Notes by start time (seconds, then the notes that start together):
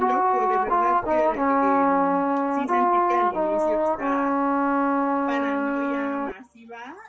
0.00 F#4
0.69 F4
1.05 D#4
1.35 C#4
2.68 F4
3.34 D#4
3.98 C#4